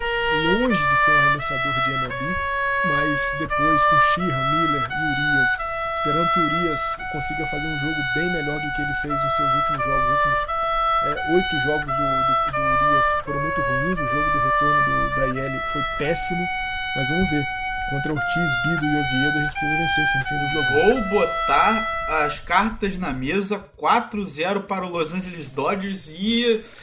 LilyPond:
\new Staff \with { instrumentName = "oboe" } { \time 4/4 \tempo 4 = 86 ais'4 d''4 e''4 cis''4~ | cis''4 d''4 e''4 fis''4 | e''2 fis''2~ | fis''4 e''4 d''4 e''4 |
fis''4 e''4 d''4 cis''4 | d''2 e''4 fis''4~ | fis''2 f''4 fis''4 | g''4 fis''4 e''2 | }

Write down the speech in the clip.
longe de ser um arremessador de MLB, mas depois com Sheehan, Miller e Urias, esperando que Urias consiga fazer um jogo bem melhor do que ele fez nos seus últimos jogos, últimos é, oito jogos do, do, do, Urias foram muito ruins. O jogo do retorno do, da IL foi péssimo. Mas vamos ver. Contra Ortiz, Bido e Oviedo, a gente precisa vencer, sim, sem dúvida alguma. Vou botar as cartas na mesa 4-0 para o Los Angeles Dodgers e